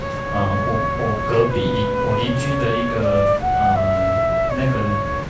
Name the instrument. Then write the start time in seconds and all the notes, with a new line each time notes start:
flute
0.00 C#5
1.50 B4
2.25 C#5
3.01 D5
3.40 F#5
3.75 E5
4.49 C#5